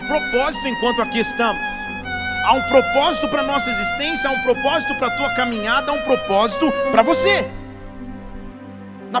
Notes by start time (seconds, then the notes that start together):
0.00 F#5
0.53 A#5
1.02 G#5
2.04 F#5
2.53 F5
3.03 D#5
3.51 F5
4.02 G5
4.54 G#5
5.01 F5
5.54 D#5
6.51 C#5
7.01 C5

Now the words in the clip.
propósito enquanto aqui estamos. Há um propósito para a nossa existência, há um propósito para a tua caminhada, há um propósito para você. Na